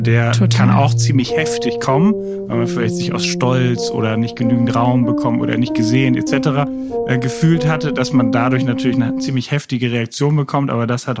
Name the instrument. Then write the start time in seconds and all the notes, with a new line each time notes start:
tuba
0.00 A#2
1.28 A#3
1.87 G3
2.51 F3
3.75 A#3
4.40 C4
5.02 D4
5.66 D#4
6.26 C4
6.90 A#3
7.54 B3
8.14 C4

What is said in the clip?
der Total. kann auch ziemlich heftig kommen, weil man vielleicht sich aus Stolz oder nicht genügend Raum bekommen oder nicht gesehen etc. äh, gefühlt hatte, dass man dadurch natürlich eine ziemlich heftige Reaktion bekommt, aber das hat